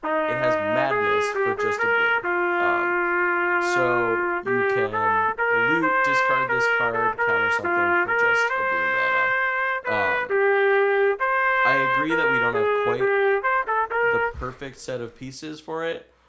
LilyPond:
\new Staff \with { instrumentName = "trumpet" } { \time 4/4 \tempo 4 = 134 dis'2 gis'4 g'8 gis'8 | ais'4 f'2.~ | f'2 g'4 a'4 | ais'4 c''4. ais'4 a'8 |
ais'4 f'4 ais'4 c''4~ | c''2 b'4 g'4~ | g'4 c''2 ais'4 | gis'4 g'4 c''8 a'8 ais'4 | }